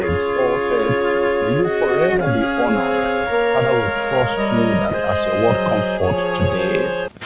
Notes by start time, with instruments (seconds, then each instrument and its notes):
0.00 bassoon C#3, cello F4, clarinet G#4 C#5
1.63 cello F#4, clarinet D#5
2.18 bassoon C#4, cello G#4, clarinet C#5 F5
2.70 bassoon C4
3.26 bassoon A#3, cello A#4
3.81 bassoon G#3
4.35 bassoon G3, clarinet D#5
4.90 bassoon G#3, cello G#4, clarinet C5
5.46 bassoon F#3
5.99 bassoon F3, clarinet C#5
6.55 clarinet C5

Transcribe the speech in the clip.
exalted. May you forever be honored. Father, we trust you that as your word comfort today,